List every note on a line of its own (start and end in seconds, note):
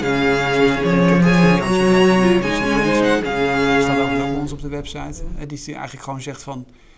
0.00 0.82 C#3
0.00 1.21 C#4
0.00 1.20 G#4
0.00 0.82 F5
0.83 1.61 F3
0.83 1.23 C#5
1.21 1.61 G#4
1.21 2.84 C#5
1.21 1.61 G#5
1.61 2.41 F#3
1.61 2.22 F#4
1.61 2.41 A#5
2.22 2.42 F4
2.42 3.22 G#3
2.42 2.62 D#4
2.42 3.02 G#5
2.62 2.82 C#4
2.82 3.22 D#4
2.82 3.21 C5
3.03 3.23 F#5
3.21 4.44 C#3
3.21 4.42 C#4
3.21 4.41 G#4
3.21 4.45 F5